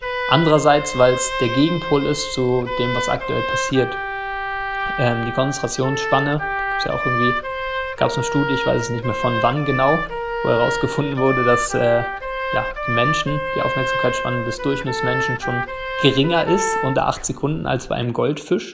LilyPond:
\new Staff \with { instrumentName = "oboe" } { \time 4/4 \tempo 4 = 113 b'4 c''2.~ | c''4 b'4 c''4 g'4~ | g'2. a'4 | g'4 d''4 c''4 ais'4~ |
ais'4 c''4 d''4 ais'4~ | ais'4 d''4 g'4 c''4 | d''4 c''2~ c''8 b'8 | a'4 g'8 c''4 b'8 a'4 | }